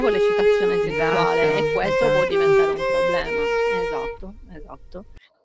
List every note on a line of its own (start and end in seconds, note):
0.00 0.89 G#4
0.89 1.82 A#4
1.84 2.29 C5
2.29 2.76 G4
2.77 3.23 C5
3.24 4.17 A#4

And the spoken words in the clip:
con l'eccitazione sessuale esatto, e questo esatto. può diventare un problema. Esatto, esatto.